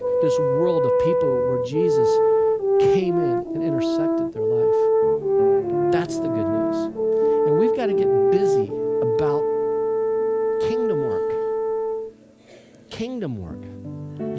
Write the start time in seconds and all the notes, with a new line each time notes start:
0.00 B4
1.72 A4
2.58 G4
3.00 F4
3.45 E4
4.34 A4
5.21 G4
5.62 F4
6.05 E4
6.95 A4
7.80 G4
8.68 A4